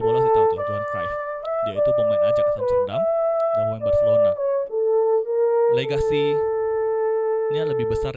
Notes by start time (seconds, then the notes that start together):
0.00 A4
0.57 D5
1.43 E5
1.75 D5
2.58 B4
2.90 E5
3.80 D5
4.36 C#5
4.69 A4
5.25 A#4
5.83 A4